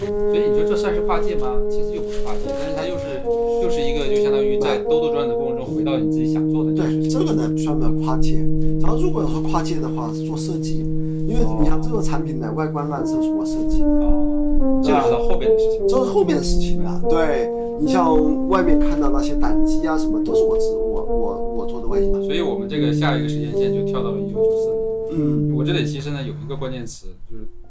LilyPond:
\new Staff \with { instrumentName = "tuba" } { \time 4/4 \tempo 4 = 74 gis2. cis'4 | ais4 gis4 ais4 dis4~ | dis1~ | dis1 |
dis'4 d'4 c'8 ais8 a8 g8 | f4 ais4 c'4 d'4 | dis'4 a4 ais4 g4 | d4 g4 a4 d4 | }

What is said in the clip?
所以你说这算是跨界吗？其实又不是跨界，但是它又是又是一个就相当于在兜兜转转的过程中回到你自己想做的那对。这个呢专门跨界。然后如果要说跨界的话，是做设计，因为你像这个产品的，外观啊，这是我设计的。哦，这个是到后边的事情。这是后面的事情了，对你像外面看到那些胆机啊什么，都是我自我我我做的外形。所以我们这个下一个时间线就跳到了一九九四年。嗯我这里其实呢有一个关键词，就是